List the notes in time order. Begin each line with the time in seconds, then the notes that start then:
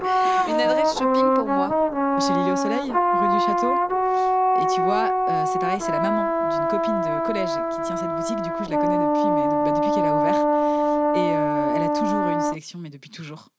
0.00 F#4
0.46 D#4
0.99 C4
1.45 C#4
1.68 D#4
1.91 C#4
2.93 F4
3.89 F#4
5.79 E4
8.68 D4